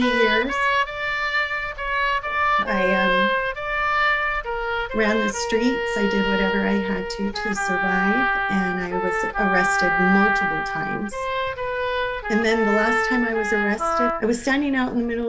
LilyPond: \new Staff \with { instrumentName = "oboe" } { \time 4/4 \tempo 4 = 135 b'4 cis''4 d''2 | cis''4 d''4 c''2 | d''2 ais'4 c''4 | ais'1~ |
ais'8 gis'8 g'2. | a'4 g'2.~ | g'4 c''4 b'4. gis'8 | a'2 gis'4 e'4 | }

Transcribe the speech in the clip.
years, I um, ran the streets. I did whatever I had to to survive, and I was arrested multiple times. And then the last time I was arrested, I was standing out in the middle